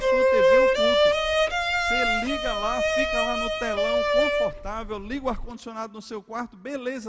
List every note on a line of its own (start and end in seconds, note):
0.00 0.74 C5
0.74 1.12 D5
1.12 1.49 D#5
1.50 2.25 F5
2.27 3.76 D#5
3.76 4.51 D5